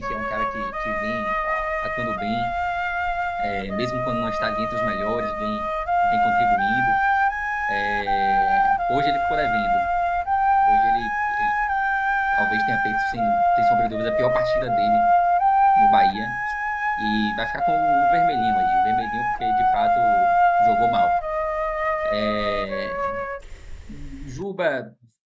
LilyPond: \new Staff \with { instrumentName = "flute" } { \time 4/4 \tempo 4 = 82 cis''4 dis''2 f''4~ | f''4 dis''2. | f''4 g''4 gis''4 g''4 | f''2 g''4 gis''4 |
g''2 f''4 dis''4 | f''4 g''4 gis''2 | f''4 fis''4 gis''8 fis''8 f''4~ | f''4 dis''2 cis''4 | }